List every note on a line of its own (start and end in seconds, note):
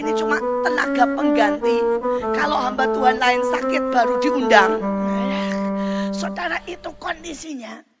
0.00 0.38 A3
0.38 0.78 B3
0.81 1.18 C#4
1.18 1.58 D4
1.61 2.00 A#3
2.00 2.20 B3
2.20 2.40 A3
2.41 2.76 G#3
2.76 3.16 A3
3.22 3.59 B3
3.59 3.99 C4
3.99 4.39 B3
4.39 4.79 A3
4.80 6.40 G3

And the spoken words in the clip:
ini cuma tenaga pengganti. Kalau hamba Tuhan lain sakit baru diundang. Saudara itu kondisinya.